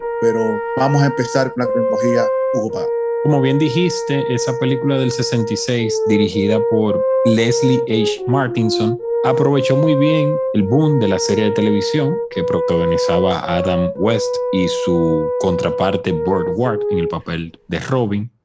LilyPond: \new Staff \with { instrumentName = "horn" } { \time 4/4 \tempo 4 = 112 ais'2. c''4~ | c''4 ais'2.~ | ais'2~ ais'8. a'4 ais'16~ | ais'8. c''4 ais'4 gis'8 fis'8 f'16~ |
f'8. ais'4 c''2 ais'16~ | ais'2. b'4~ | b'4 cis''4 b'2~ | b'2 ais'4 gis'4 | }